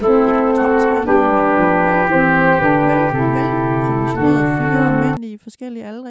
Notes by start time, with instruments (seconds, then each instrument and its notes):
0.00 tuba A3, saxophone C4, oboe E4, flute A4
0.56 oboe F#4
1.03 tuba G3, saxophone D4, oboe G4, flute B4
1.56 tuba F3
2.06 tuba E3, saxophone C4, flute C5
2.59 tuba D3, saxophone D4, flute B4
3.11 tuba C3, saxophone E4, flute A4
4.14 tuba D3, saxophone D4, oboe F#4
4.67 saxophone C4